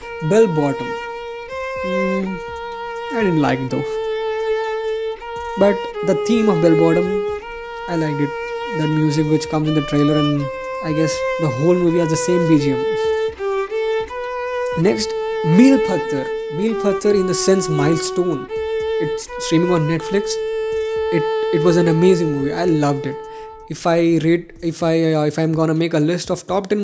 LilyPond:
\new Staff \with { instrumentName = "violin" } { \time 4/4 \tempo 4 = 81 ais'2 c''4 ais'4~ | ais'4 a'2 ais'4 | gis'2 ais'2~ | ais'4 d''4 c''2 |
b'4 a'4 g'8 a'8 b'4 | a'2~ a'8 g'8 fis'4~ | fis'4 a'4 b'4 a'4~ | a'1 | }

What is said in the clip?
Bell Bottom. Mm, I didn't like it though. But the theme of Bell Bottom I liked it. That music which comes in the trailer, and I guess the whole movie has the same BGM. Next, Meel Patthar. Meel Patthar in the sense milestone. It's streaming on Netflix. It it was an amazing movie. I loved it. If I rate, if I uh, if I'm gonna make a list of top ten